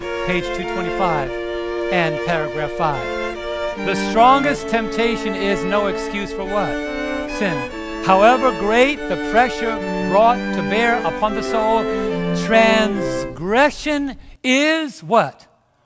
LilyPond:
<<
  \new Staff \with { instrumentName = "violin" } { \time 4/4 \tempo 4 = 144 cis''4 f''2 d''4~ | d''2. f''4 | d''4 g''4 f''4 e''4~ | e''2.~ e''8 fis''8~ |
fis''4. gis''4 a''4.~ | a''4. fis''2 a''8~ | a''8 g''2~ g''8 e''4~ | e''4 d''2 c''4 | }
  \new Staff \with { instrumentName = "violin" } { \time 4/4 ais'4 c''8 ais'8 c''4 ais'4~ | ais'2. c''4 | ais'2 a'2~ | a'1~ |
a'4. b'4 cis''4.~ | cis''4. a'2~ a'8~ | a'8 b'2~ b'8 g'4 | a'2 g'2 | }
  \new Staff \with { instrumentName = "viola" } { \time 4/4 f'1~ | f'1~ | f'4 d'2 cis'4~ | cis'2.~ cis'8 d'8~ |
d'2~ d'8 e'4.~ | e'4. d'2~ d'8~ | d'2. c'4~ | c'2 b4 e'4 | }
  \new Staff \with { instrumentName = "cello" } { \time 4/4 ais4 a2 ais4~ | ais2. a4 | ais4 g4 d4 a4~ | a2.~ a8 d'8~ |
d'8 c'4 b4 a4.~ | a4. d'2 fis8~ | fis8 g4. a8 b8 c'8 b8 | a8 g8 f4 g4 c4 | }
>>